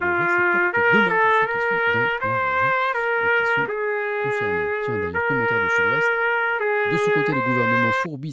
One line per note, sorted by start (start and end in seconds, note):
0.00 0.73 F4
0.73 1.09 A#4
1.09 1.46 A4
1.46 2.19 A#4
2.21 2.94 C5
2.94 3.67 A#4
3.68 5.13 G#4
5.13 6.60 A#4
6.60 7.31 G#4
7.31 8.05 C5